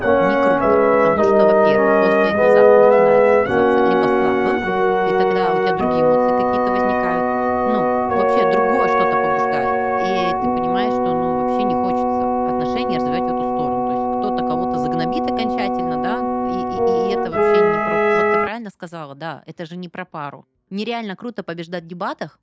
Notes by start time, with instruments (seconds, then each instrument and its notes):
0.00 tuba A#3, trombone C#4, horn C#5, trumpet F#5
0.59 tuba G#3, horn B4, trumpet E5
1.16 tuba G3, trombone D#4, horn A#4, trumpet D#5
1.75 trombone C#4
2.32 tuba G#3, trombone B3, horn G#4
2.90 trumpet E5
3.45 tuba A#3, trombone C#4, horn F#4, trumpet F#5
4.62 tuba F#3, trombone F#4, horn A#4
5.79 tuba B3, horn B4, trumpet D#5
8.08 tuba A#3, trumpet C#5, horn C#5
10.39 tuba B3, horn B4, trumpet D#5
16.75 tuba A#3
17.31 tuba G#3, trombone G#4, trumpet E5